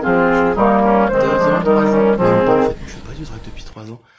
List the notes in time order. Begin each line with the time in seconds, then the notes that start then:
0.00 F3 C4 F4 G#4
0.54 G3 A#3 D#4 A#4
0.83 C#4
1.08 D#3 G#3 C4 C5
1.38 F3 D4
1.63 D#3 G3 D#4 A#4
1.90 C#4
2.16 F3 G#3 C4 G#4
2.41 D#3 C4